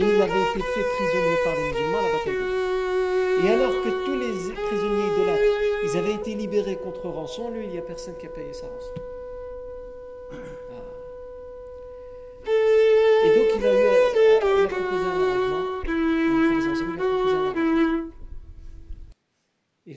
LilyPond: \new Staff \with { instrumentName = "violin" } { \time 4/4 \tempo 4 = 106 gis'8 ais'8 b'2 ais'4 | fis'1 | gis'2. b'4~ | b'1~ |
b'1~ | b'2 a'2 | b'4 a'8 g'8 fis'2 | e'2 fis'4 e'4 | }